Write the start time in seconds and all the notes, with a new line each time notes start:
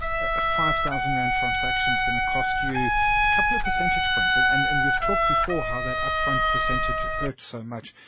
0.00 E5
0.90 F#5
2.74 G#5
3.64 F#5
5.00 E5
5.49 D#5